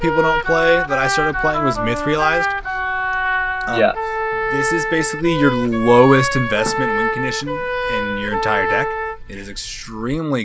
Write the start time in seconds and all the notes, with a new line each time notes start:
0.00 A#4
0.44 F#4
0.89 G4
1.33 F#4
1.53 E4
1.74 D4
2.17 G4
2.64 F#4
3.94 A4
5.23 B4
5.71 C#5
6.55 A4
7.46 B4
8.31 A4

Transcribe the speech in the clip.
people don't play that I started playing was Myth Realized. Um, yeah. This is basically your lowest investment win condition in your entire deck. It is extremely